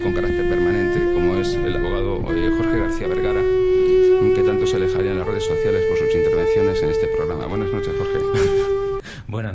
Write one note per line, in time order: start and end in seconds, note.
0.00 2.23 F4
2.27 3.02 E4
3.02 5.23 F#4
5.23 7.48 A4
7.50 9.00 G4